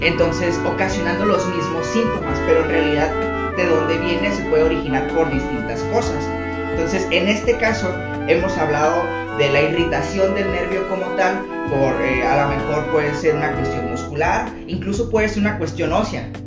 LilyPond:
<<
  \new Staff \with { instrumentName = "trumpet" } { \time 4/4 \tempo 4 = 136 b'2. cis''4 | d''4 e''4 fis''4 e''4 | d''4 e''2 fis''4~ | fis''4 e''2.~ |
e''4 fis''4. g''8 a''4 | g''4 fis''4. e''4.~ | e''4 fis''4 gis''2 | fis''2 e''2 | }
  \new Staff \with { instrumentName = "violin" } { \time 4/4 fis'2 b'4 ais'4 | b'4 a'2~ a'8 g'8 | fis'4 b'4 a'2~ | a'1~ |
a'1 | b'4 cis''4 b'2~ | b'2. cis''4~ | cis''4 b'8 a'8 gis'2 | }
  \new Staff \with { instrumentName = "clarinet" } { \time 4/4 d'2. fis'4~ | fis'4 e'4 d'4 cis'4 | d'2 cis'4 d'4~ | d'4 cis'2.~ |
cis'4 d'2 e'4~ | e'2 dis'4 gis'4~ | gis'4 dis'4 e'2~ | e'4 dis'4 b2 | }
  \new Staff \with { instrumentName = "bassoon" } { \time 4/4 b4 a4 g4 fis4 | b4 cis'4 d'4 a4 | b8 a8 g4 a4 d8 e8 | fis8 d8 a2.~ |
a4 d'2 cis'4 | b4 a4 b4 e4~ | e4 b4 e'8 dis'8 cis'8 b8 | a4 b4 e2 | }
>>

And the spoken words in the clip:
Entonces ocasionando los mismos síntomas, pero en realidad de dónde viene se puede originar por distintas cosas. Entonces, en este caso hemos hablado de la irritación del nervio como tal, por eh, a lo mejor puede ser una cuestión muscular, incluso puede ser una cuestión ósea